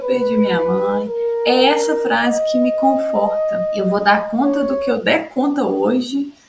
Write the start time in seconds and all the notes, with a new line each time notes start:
0.00 B4
1.06 A#4
2.20 D#5
4.41 C#5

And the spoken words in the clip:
perdi minha mãe, é essa frase que me conforta. Eu vou dar conta do que eu der conta hoje